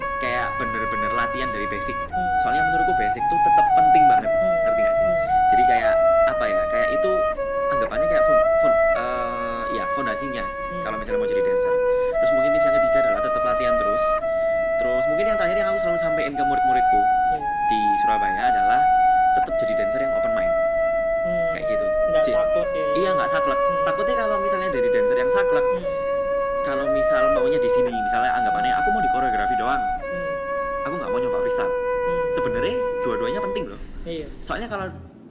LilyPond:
\new Staff \with { instrumentName = "flute" } { \time 4/4 \tempo 4 = 57 cis''2 fis''4 gis''8 fis''8 | e''4 fis''8 e''8 dis''4 cis''8 dis''8 | e''8 cis''2 b'4 e''8~ | e''8 dis''4 e''2 fis''8~ |
fis''8 gis''4 fis''4 e''4.~ | e''8 dis''4 cis''2 b'8~ | b'8 cis''4 dis''8 b'8 fis''4.~ | fis''8 cis''4 b'2~ b'8 | }